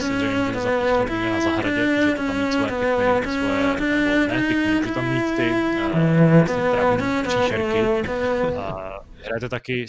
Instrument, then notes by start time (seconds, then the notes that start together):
cello
0.00 C#4
0.54 B3
1.07 E4
1.62 D4
2.16 C#4
2.69 B3
3.24 C#4
3.78 D4
4.29 D#4
4.84 E4
5.93 E3
6.46 B3
6.99 C#4
7.25 B3
7.50 A3
8.06 B3